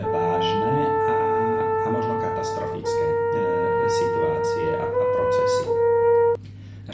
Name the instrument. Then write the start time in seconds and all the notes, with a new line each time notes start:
horn
0.02 A4
2.83 A#4
4.93 B4
5.66 A#4